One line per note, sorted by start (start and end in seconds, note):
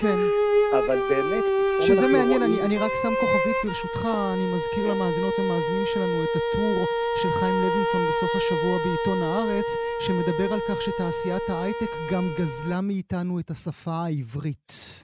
0.00 0.90 G#4
0.90 2.72 G4
2.74 3.65 C5
3.66 12.75 A#4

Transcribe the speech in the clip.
כן. אבל באמת, פתאום שזה מעניין, רואים... אני, אני רק שם כוכבית ברשותך, אני מזכיר כן. למאזינות ומאזינים שלנו את הטור של חיים לוינסון בסוף השבוע בעיתון הארץ, שמדבר על כך שתעשיית ההייטק גם גזלה מאיתנו את השפה העברית.